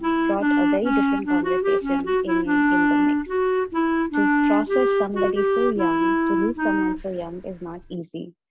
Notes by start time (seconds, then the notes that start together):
0.00 E4
0.38 D4
0.81 C#4
1.23 D4
1.42 F#4
1.62 G4
1.81 C#4
2.03 F#4
2.24 E4
2.44 D4
3.26 F#4
3.71 E4
4.09 D4
4.66 G4
5.13 F#4
5.33 G4
5.75 E4
6.54 D#4